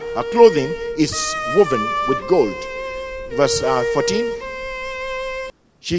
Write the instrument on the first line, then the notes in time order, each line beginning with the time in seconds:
viola
0.00 A#4
1.11 D#5
1.64 D5
2.20 C5
3.30 A#4
4.40 C5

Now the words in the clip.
her clothing is woven with gold. Verse uh, 14. She